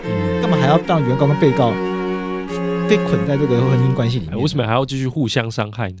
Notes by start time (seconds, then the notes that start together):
0.00 F3 D#4 A4 C5
0.82 F#3 C#4 A#4
1.68 F#4
2.46 F3 G#4 C#5
3.27 F#3 F#4 A#4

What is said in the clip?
嗯，干嘛还要让原告跟被告？被捆在这个婚姻关系里面，为什么还要继续互相伤害呢？